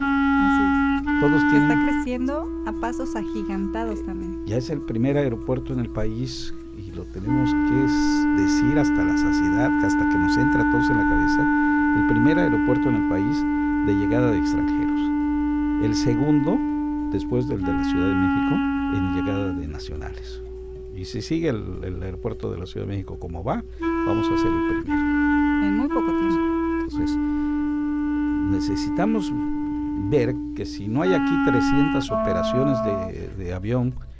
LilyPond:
\new Staff \with { instrumentName = "clarinet" } { \time 4/4 \tempo 4 = 58 cis'4 d'4 e'2~ | e'2. d'4~ | d'1~ | d'1~ |
d'4 cis'2 fis'4~ | fis'2. e'4 | d'4 e'4 d'2~ | d'2 cis'4 a4 | }